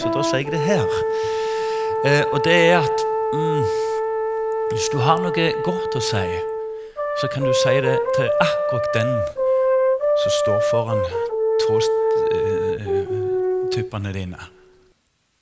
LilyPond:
\new Staff \with { instrumentName = "horn" } { \time 4/4 \tempo 4 = 138 e'4 a'2.~ | a'1~ | a'1~ | a'1 |
d''4 c''4 ais'8 c''8 d''4~ | d''4. c''4. d''4~ | d''4 c''8 ais'8 a'2~ | a'4. g'8 fis'2 | }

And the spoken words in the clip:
så da sier jeg det her. Eh, og det er at mm, hvis du har noe godt å si, så kan du si det til akkurat den som står foran tåstuppene dine.